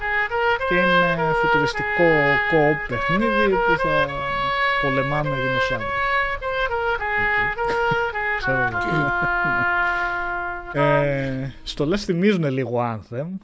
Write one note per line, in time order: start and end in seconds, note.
0.00 0.29 G#4
0.30 0.59 A#4
0.59 1.17 C5
1.17 1.73 A#4
1.73 2.90 G#4
2.90 3.19 C#5
3.20 3.49 C5
3.51 3.78 A#4
3.78 4.07 C5
4.07 5.23 C#5
5.24 5.79 C5
5.79 6.37 C#5
6.41 6.69 C5
6.69 6.98 A#4
6.98 7.56 G#4
7.56 8.13 A#4
8.13 8.41 G#4
8.41 8.71 F#4
8.71 10.75 F4
10.75 11.04 D#4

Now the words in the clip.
και είναι φουτουριστικό co-op παιχνίδι που θα πολεμάμε δεινοσαύρους. Οκ. Ξέρω εγώ. Οκ. Ναι. Ε, στο λες θυμίζουν λίγο Anthem,